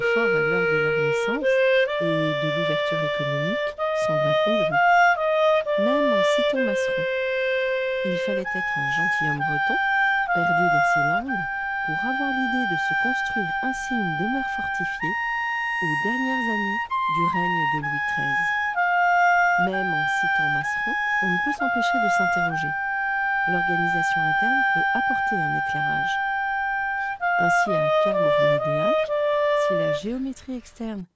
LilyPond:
\new Staff \with { instrumentName = "clarinet" } { \time 4/4 \tempo 4 = 64 ais'4. c''8 d''2 | dis''4 f''8 dis''8 d''4 c''4~ | c''4 gis''4 g''4 f''4 | g''1 |
ais''2 c'''8 ais''8 gis''4 | f''4 g''4 gis''4 f''4 | g''1~ | g''4 f''8 dis''8 d''8 dis''8 d''4 | }